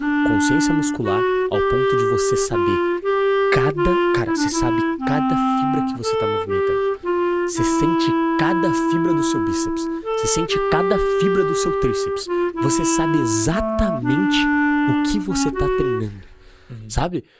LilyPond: \new Staff \with { instrumentName = "clarinet" } { \time 4/4 \tempo 4 = 120 d'2 fis'4 g'4~ | g'4 f'4 g'4. f'8~ | f'8 e'16 d'16 e'4 c'2 | a'4 g'4 f'4 e'4~ |
e'1 | a'4 g'2.~ | g'8 f'8 e'2 a4 | d'2~ d'8 cis'8 fis'4 | }